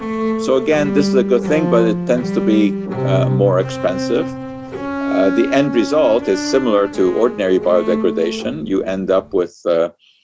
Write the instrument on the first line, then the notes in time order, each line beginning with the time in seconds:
double bass
0.00 A3
0.74 G3
1.46 F3
2.20 G3
2.94 C3
3.64 C4
4.75 C#4
6.21 D4
6.94 G#3
7.67 A3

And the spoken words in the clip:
So, again, this is a good thing, but it tends to be uh, more expensive. Uh, the end result is similar to ordinary biodegradation. You end up with uh,